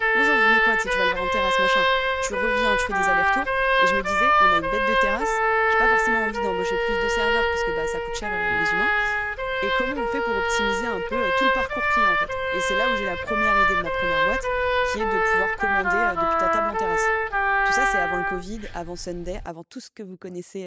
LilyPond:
\new Staff \with { instrumentName = "oboe" } { \time 4/4 \tempo 4 = 104 a'4. b'8 c''2 | b'4 g'4 c''4 d''4 | c''4 a'2 ais'4~ | ais'2~ ais'16 gis'4.~ gis'16~ |
gis'16 c''4 ais'2 c''8.~ | c''16 d''4 c''4.~ c''16 d''4 | c''4 b'4 a'4 g'8 f'8 | e'4 a'4 g'2 | }